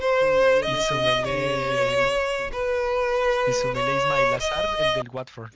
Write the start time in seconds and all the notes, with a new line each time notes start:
0.00 C5
0.62 D#5
1.24 C#5
2.52 B4
3.74 C#5
4.40 D#5